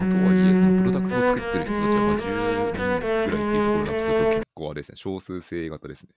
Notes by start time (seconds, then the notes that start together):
0.00 F#3
1.10 B3
1.38 A#3
1.67 G#3
2.19 A#3
2.78 B3
3.01 A3
3.30 G#3
3.87 A3